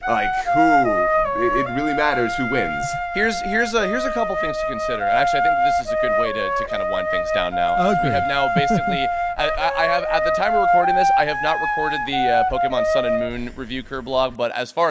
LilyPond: \new Staff \with { instrumentName = "flute" } { \time 4/4 \tempo 4 = 144 fis''4 f''4 dis''4 cis''4 | f''1~ | f''4 dis''2. | f''2 dis''4 cis''4 |
dis''2 f''2~ | f''2~ f''8 dis''8 cis''4 | dis''4 f''4 g''4 gis''4~ | gis''4 fis''4 f''8 dis''4. | }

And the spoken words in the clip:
like who. It, it really matters who wins. Here's here's a here's a couple things to consider, and actually, I think that this is a good way to, to kind of wind things down now. as we have now basically, I, I I have at the time of recording this, I have not recorded the uh, Pokemon Sun and Moon review Kirblog, but as far